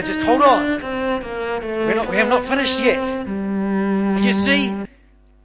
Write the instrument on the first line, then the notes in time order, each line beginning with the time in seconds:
cello
0.00 D#4
0.39 D4
0.81 C4
1.21 A#3
1.61 A3
2.05 B3
2.45 C4
3.25 G3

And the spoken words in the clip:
Just hold on. We're not, we have not finished yet. You see,